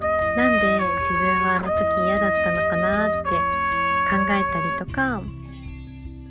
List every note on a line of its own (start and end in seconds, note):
0.00 0.79 D#5
0.79 1.59 C#5
1.65 3.24 D#5
3.24 4.84 C#5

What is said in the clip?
なんで自分はあの時嫌だったのかなって考えたりとか